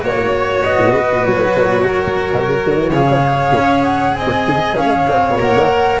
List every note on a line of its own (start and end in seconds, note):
0.00 0.63 A#3
0.00 2.91 F#4
0.00 0.64 C#5
0.00 0.92 C#5
0.64 1.25 B3
0.64 1.24 D#5
0.92 1.84 B4
1.24 2.90 F#3
1.24 2.92 C#5
1.87 2.90 A#4
2.90 3.52 C#3
2.90 5.38 G#4
2.90 4.12 C#5
2.90 3.83 F5
3.54 4.15 C#4
3.83 4.13 F#5
4.13 4.75 C4
4.13 4.79 D#5
4.13 4.75 G#5
4.75 5.06 C#4
4.75 5.99 C#5
4.75 5.38 F5
5.07 5.37 C4
5.38 5.99 A#3
5.38 5.99 A#4
5.38 5.99 F#5